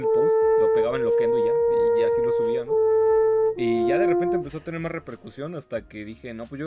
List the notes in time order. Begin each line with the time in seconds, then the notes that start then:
0.00 A4
0.90 A#4
2.67 A4
3.56 F4